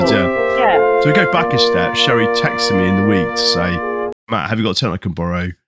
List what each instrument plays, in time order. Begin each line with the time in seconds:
0.00 tuba C4, trombone G4, horn C5, trumpet E5
0.36 tuba A#3
0.69 tuba A3, trombone F4, trumpet F5
1.35 tuba A#3, horn A#4, trumpet D5
3.80 horn G#4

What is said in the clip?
for- Yeah. Yeah. So we go back a step. Cherie texted me in the week to say, Matt, have you got a tent I can borrow?